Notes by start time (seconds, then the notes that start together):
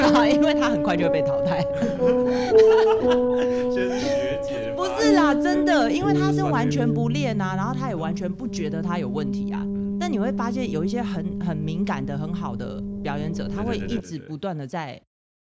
0.00 D4
1.00 C#4
1.98 B3
2.50 A3
3.01 B3
4.01 C#4
5.00 D4
6.01 D3
7.00 G3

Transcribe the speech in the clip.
因为他很快就会被淘汰。先是学姐不是啦，真的，因为他是完全不练啊，然后他也完全不觉得他有问题啊。嗯、但你会发现有一些很很敏感的很好的表演者，他会一直不断的在